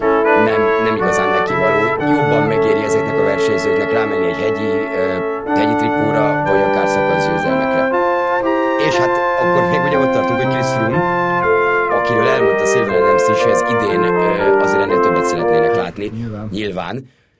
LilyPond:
<<
  \new Staff \with { instrumentName = "trumpet" } { \time 4/4 \tempo 4 = 121 a'8 b'8 cis''4 d''4 e''4 | fis''4 e''2.~ | e''2. fis''4~ | fis''4 g''2. |
a''4 ais''4 a''2 | g''2 a''4 f''4 | d''4 dis''4 c''4 d''4 | c''4 ais'4 c''4 d''4 | }
  \new Staff \with { instrumentName = "horn" } { \time 4/4 e'4 a'2.~ | a'1~ | a'1~ | a'4 b'2 c''4~ |
c''1~ | c''1 | ais'2 c''4. ais'8 | a'4 g'4 f'2 | }
  \new Staff \with { instrumentName = "trombone" } { \time 4/4 cis'8 d'8 e'4 fis'4 e'4 | d'4 cis'2.~ | cis'2. d'4~ | d'2. e'4 |
f'4 g'4 f'2~ | f'4 e'4 f'2~ | f'4 g'4 f'2~ | f'8 dis'8 d'4 c'4 ais4 | }
  \new Staff \with { instrumentName = "tuba" } { \time 4/4 a2 fis4 cis4 | d4 a2.~ | a2. d'4 | d4 g2 c'4 |
f'4 e'4 f'4 f4 | c'4 c4 f4 a4 | ais8 gis8 g4 a4 ais4 | f4 g4 a4 ais4 | }
>>